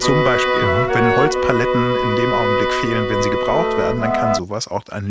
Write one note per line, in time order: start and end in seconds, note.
0.00 0.42 B2
0.00 3.97 F#4
0.00 0.87 B4
0.00 0.66 D#5
0.43 0.87 B3
0.66 0.87 E5
0.87 1.32 A#3
0.87 1.29 C#5
0.87 1.31 F#5
1.29 3.50 B3
1.29 4.38 B4
1.29 3.96 D#5
3.50 3.94 A3
3.97 4.39 G#3
3.97 4.39 B3
3.97 4.39 E5